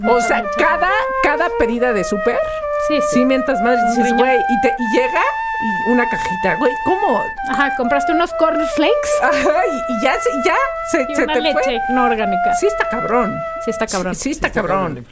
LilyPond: \new Staff \with { instrumentName = "flute" } { \time 4/4 \tempo 4 = 138 f''4 d''4 c''4 ais'4 | dis''2 d''4. dis''8 | f''4 g''2 a''4~ | a''1~ |
a''4 g''4 f''4 e''4 | d''2 e''2~ | e''2 fis''4 g''4 | f''4 e''2. | }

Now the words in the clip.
O sea, cada, cada pedida de súper. Sí, sí. Sí, mientras madres Un dices, güey, y, te- y llega y una cajita, güey, ¿cómo? Ajá, compraste unos cornflakes Ajá, y, y ya, se- y ya se, y se una te leche fue. no orgánica. Sí está cabrón. Sí está cabrón. Sí, sí está, cabrón.